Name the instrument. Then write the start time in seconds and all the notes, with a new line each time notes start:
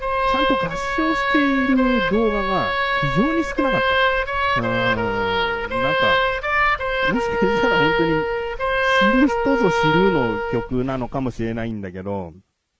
oboe
0.00 C5
0.69 C#5
1.76 C5
2.11 C#5
3.56 C5
4.26 C#5
4.62 C5
4.96 A#4
5.70 C5
6.42 D5
6.78 C5
7.13 A#4
8.58 C5
9.27 A#4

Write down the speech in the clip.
ちゃんと合唱している動画が非常に少なかった。うーん、なんか、もしかしたら本当に知る人ぞ知るの曲なのかもしれないんだけど、